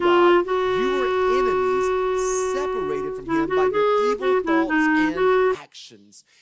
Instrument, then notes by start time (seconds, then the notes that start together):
clarinet
0.00 F4
0.44 F#4
3.26 E4
3.47 F#4
3.70 G#4
4.18 F#4
4.43 E4
4.66 D#4
5.13 F#4